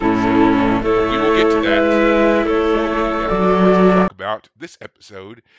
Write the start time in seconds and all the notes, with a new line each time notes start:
0.00 A2 C#4 E4 A4
0.81 A3 E4 A4 C#5
1.62 G#3 B4 E5
2.44 A3 A4 C#5
3.28 F#3 F#4 D5